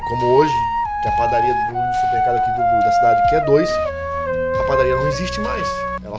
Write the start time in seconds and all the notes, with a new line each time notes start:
0.00 A#5
0.85 G#5
1.72 F#5
2.58 F5
3.42 D#5
3.85 C#5
4.27 C5
5.12 C#5